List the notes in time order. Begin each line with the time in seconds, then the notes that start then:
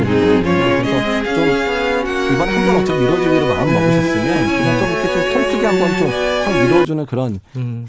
0.00 G#3 D#4 G#4
0.06 C4
0.23 F#3
0.40 F3 C#4 F4 C#5
0.65 C#3
0.83 G#3 G#4 D#5
1.03 C4
1.24 C#4 F5
1.66 B3
2.02 A#3 F#4 F#5
2.43 F#3 F#4 A#4
2.86 B3 B4 D#5
3.66 E3 E4 G#5
4.05 E4
4.26 D#4
4.44 C#4 C#5
4.64 B3
4.86 A3 F#4
5.06 B3
5.28 A3
5.48 G#3
5.65 F#3 A5
6.04 B3 D5 G#5
6.48 C#4 F4 C#5
6.71 B4